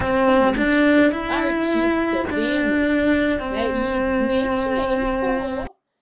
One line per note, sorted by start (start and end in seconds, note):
0.00 0.55 C4
0.57 1.11 D4
1.11 2.24 E4
2.30 3.40 D4
3.40 5.66 C4